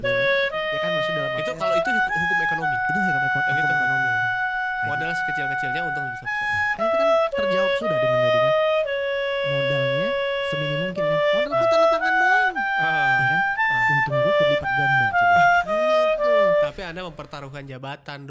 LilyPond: \new Staff \with { instrumentName = "clarinet" } { \time 4/4 \tempo 4 = 115 cis''4 dis''2 e''8 fis''8 | gis''4 fis''2.~ | fis''1 | gis''4 e''4 cis''4 dis''4~ |
dis''4 cis''2.~ | cis''4 d''4 e''4 fis''4 | g''2 a''4 d''4 | g''4 f''4 dis''4 d''4 | }